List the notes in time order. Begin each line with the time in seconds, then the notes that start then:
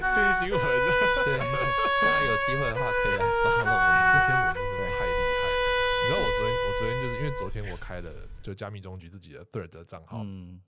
0.00 F#4
0.51 B4
1.39 C#5
2.75 B4
3.19 A#4
3.64 F#4
4.55 B4